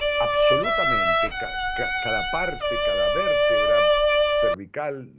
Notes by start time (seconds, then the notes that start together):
0.00 D5
0.63 E5
1.30 F#5
2.61 D5